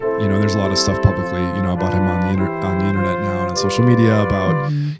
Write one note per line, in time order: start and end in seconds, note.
0.00 0.57 A3
0.00 1.75 C4
0.00 1.19 E4
0.00 1.76 A4
0.61 1.16 G3
1.16 2.34 F3
1.16 2.35 F4
1.75 2.34 D4
1.75 2.34 B4
2.34 2.95 E3
2.34 2.94 E4
2.34 2.94 G4
2.34 3.51 C5
2.94 3.54 F3
2.94 4.70 F4
2.94 3.51 C5
3.51 4.70 G3
3.51 4.69 B4
3.51 4.70 D5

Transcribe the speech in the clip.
you know, there's a lot of stuff publicly, you know, about him on the inter- on the internet now and on social media about, Mhm.